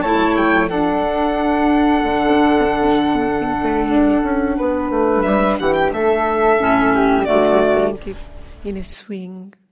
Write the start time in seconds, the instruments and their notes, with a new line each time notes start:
0.00 bassoon A3, clarinet E4, flute C#5, violin A5
0.36 violin G5
0.67 clarinet D4, bassoon D4, flute A4, violin F#5
2.02 bassoon D3
3.88 bassoon D4
4.23 bassoon C#4
4.57 bassoon B3, flute B4
4.89 bassoon A3
5.21 bassoon G3, violin E5
5.59 bassoon E3, flute G4, violin F#5
5.73 violin G5
5.91 bassoon A3, flute A4, violin E5
6.58 bassoon A2, clarinet C#4
6.94 flute G4
7.24 bassoon D3, clarinet A3, flute F#4, violin D5